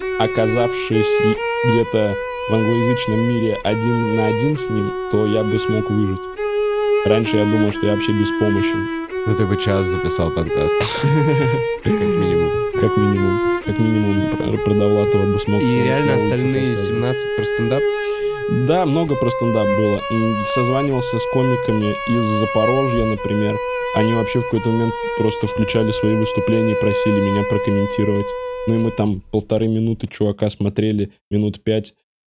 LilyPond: \new Staff \with { instrumentName = "violin" } { \time 4/4 \tempo 4 = 66 fis'4 gis'8 ais'8 b'2 | ais'4 fis'2 gis'4 | dis'8 e'4. fis'4. gis'8 | ais'4 gis'4 fis'8 f'8 dis'4 |
gis'4 ais'4 gis'2~ | gis'4 c''4 cis''4 b'4 | cis''4. b'4. ais'4 | b'1 | }